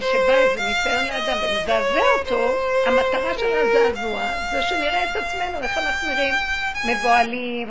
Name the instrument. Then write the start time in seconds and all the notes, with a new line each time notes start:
violin
0.01 C5
0.57 F5
1.10 D#5
1.68 C#5
2.25 C5
3.36 A#4
3.95 F5
5.62 G5
6.74 G#5